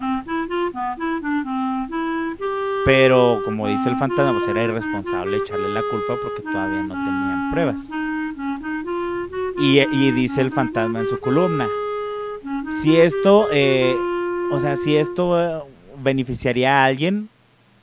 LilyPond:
\new Staff \with { instrumentName = "clarinet" } { \time 4/4 \tempo 4 = 126 c'8 e'8 f'8 b8 e'8 d'8 c'4 | e'4 g'2~ g'8 c'8~ | c'8 f'4. dis'8 f'8 g'8 gis'8~ | gis'4. dis'4 cis'4.~ |
cis'8 dis'4 cis'8 dis'8 f'4 fis'8 | f'8 dis'4 cis'8 dis'8 f'8 g'8 gis'8~ | gis'2 cis'8 dis'8 f'8 g'8 | gis'8 fis'8 f'2. | }